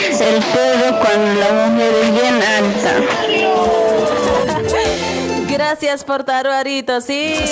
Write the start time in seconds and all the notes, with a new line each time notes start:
0.00 D5
0.44 E5
1.35 D5
2.48 C5
2.70 B4
3.19 A4
4.08 B4
4.54 A4